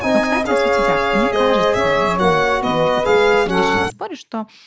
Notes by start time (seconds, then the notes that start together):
0.00 C4 D#4 D#5 G#5
0.44 C#4 G#4 C#5 F5
1.31 G#3 C5 D#5
1.73 C#4 C#5 E5
2.18 A#3 F#4 F#5
2.61 B3 B4 D#5
3.04 G#3 G#4 F5
3.46 F#3 C#4 A4 F#5